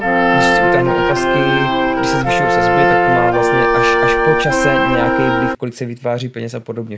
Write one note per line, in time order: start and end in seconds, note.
0.00 1.12 F3
0.00 0.57 C4
0.00 0.83 A4
0.00 0.84 F5
0.59 1.66 F4
0.84 1.13 A#4
0.84 2.23 G5
1.12 2.23 C3
1.12 1.96 C5
1.66 2.22 E4
1.96 2.24 A#4
2.23 3.33 F3
2.23 4.45 F4
2.23 3.32 A4
2.23 3.31 F5
3.31 4.44 A#3
3.31 4.43 D5
3.31 5.54 G5
4.45 5.55 C4
4.45 5.55 E4
4.45 4.98 C5
4.98 5.53 A#4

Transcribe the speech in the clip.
když si utáhneme opasky, když se zvyšují sazby, tak to má vlastně až, až po čase nějaký vliv, kolik se vytváří peněz a podobně.